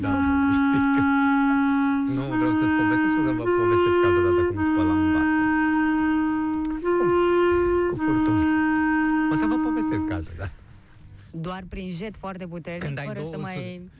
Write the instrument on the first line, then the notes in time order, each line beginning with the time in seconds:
clarinet
0.00 C#4
2.27 D#4
3.42 F4
4.53 D#4
6.81 F4
7.95 D#4